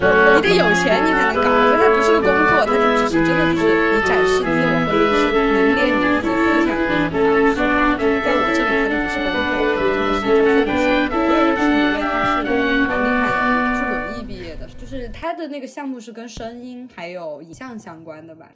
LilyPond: <<
  \new Staff \with { instrumentName = "oboe" } { \time 4/4 \tempo 4 = 135 fis'4 gis'4 a'4 b'4 | cis''4 d''4 e''4 b'4 | cis''4 dis''4 e''2~ | e''4 d''4 cis''4 b'4 |
a'4 d''4 e''2 | fis''2 e''4. fis''8 | g''4 e''4 fis''4 e''4 | fis''4 d''2. | }
  \new Staff \with { instrumentName = "oboe" } { \time 4/4 cis'4 gis'4. fis'8 e'4~ | e'4 fis'4 e'4 gis'4 | a'2 gis'4 b'4 | a'4. gis'8 a'4 gis'4 |
a'4 fis'4 a'2~ | a'4 b'2 a'4 | b'4 a'2 g'4 | fis'1 | }
  \new Staff \with { instrumentName = "viola" } { \time 4/4 a4 cis'2 b4 | a2 b4 e'4~ | e'4 fis'4 b4 e'8 d'8 | cis'4 d'4 e'4. d'8 |
cis'4 d'4 cis'8 d'8 e'8 cis'8 | d'2. cis'4 | d'4 e'4 d'2 | cis'4 b2. | }
  \new Staff \with { instrumentName = "tuba" } { \time 4/4 fis4 f4 fis4 gis4 | a4 fis4 gis4 e4 | a4 fis4 e4 gis4 | a4 b4 cis'8 d'8 e'8 e8 |
a4 b4 a8 b8 cis'8 a8 | d'8 cis'8 b8 a8 g4 a4 | b4 cis'4 d'2 | ais4 b2. | }
>>